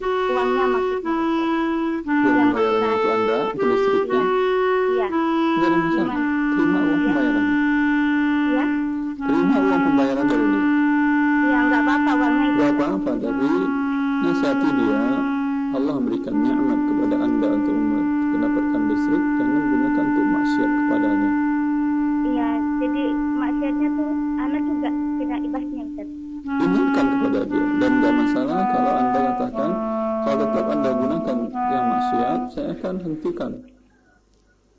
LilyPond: \new Staff \with { instrumentName = "clarinet" } { \time 4/4 \tempo 4 = 59 fis'4 e'4 d'8 a'4 g'8 | fis'4 e'4 d'2~ | d'4 cis'4 d'2~ | d'4 cis'2. |
d'1~ | d'1~ | d'2 cis'4 d'4 | b4 a2 b4 | }